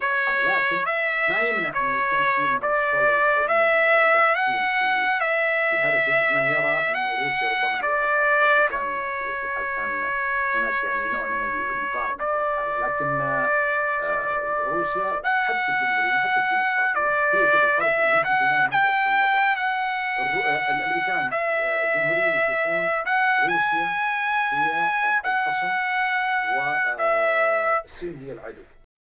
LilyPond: \new Staff \with { instrumentName = "trumpet" } { \time 4/4 \tempo 4 = 69 cis''4 e''4 cis''4 d''4 | e''4 fis''4 e''2 | fis''4 d''4 cis''2~ | cis''2 d''2~ |
d''4. fis''2 d''8~ | d''8 e''8 fis''8 g''4 fis''4.~ | fis''8 e''2 fis''8 gis''4~ | gis''4 fis''2 e''4 | }